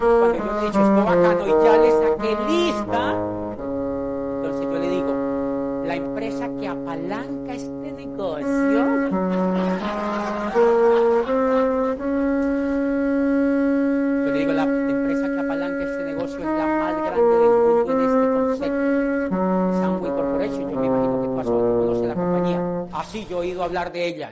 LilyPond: \new Staff \with { instrumentName = "bassoon" } { \time 4/4 \tempo 4 = 84 ais8 gis8 g8 f8 dis4 gis4 | gis,4 cis2.~ | cis2.~ cis8. cis'16~ | cis'8. fis4 gis4 ais4 c'16~ |
c'8. cis'2.~ cis'16~ | cis'2. dis'4 | ais4 c'4 cis'4 fis4 | cis4 c4 ais,4 f4 | }